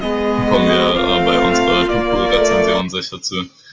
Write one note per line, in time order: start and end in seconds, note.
0.00 0.96 G#3
0.00 0.94 B3
0.00 0.48 G#4
0.00 0.94 D#5
0.52 0.94 F#4
0.94 1.89 A3
0.94 1.88 C4
0.94 2.81 F4
0.94 1.88 F5
1.88 2.81 A#3
1.88 2.37 A#3
1.88 2.81 D5
2.37 2.81 A3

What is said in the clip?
kommen wir bei unserer Dooku-Rezension sicher zu,